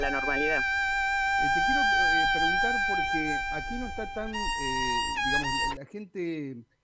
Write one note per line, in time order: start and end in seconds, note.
0.00 4.32 G5
4.32 5.16 A#5
5.16 5.43 G#5
5.43 5.72 A#5